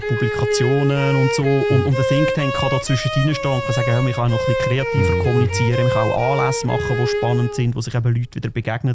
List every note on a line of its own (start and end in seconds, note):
0.00 0.95 G#4
0.95 1.42 A#4
1.43 1.91 G#4
1.91 2.37 C5
2.37 2.84 C#5
2.86 3.30 D#5
3.30 4.25 C#5
4.28 4.76 C5
4.78 5.24 A#4
5.24 5.48 G#4
5.48 5.70 A#4
5.70 6.17 C5
6.17 6.64 A#4
6.68 7.63 G#4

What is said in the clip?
Publikationen und so. Und, und ein Think Tank kann da zwischen stehen und kann sagen, ja, man kann noch ein bisschen kreativer mhm. kommunizieren, man kann auch Anlässe machen, die spannend sind, wo sich eben Leute wieder begegnen,